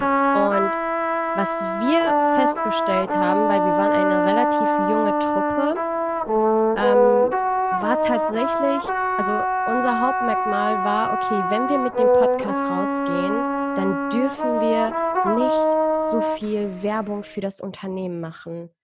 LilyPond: \new Staff \with { instrumentName = "trombone" } { \time 4/4 \tempo 4 = 117 cis'4 e'2. | d'4 e'4 d'2~ | d'2.~ d'16 e'8.~ | e'16 a4 b4 fis'4 dis'8.~ |
dis'16 e'4 fis'2~ fis'8.~ | fis'2.~ fis'16 b8.~ | b16 cis'2.~ cis'8. | dis'4 e'8 fis'16 e'16 dis'2 | }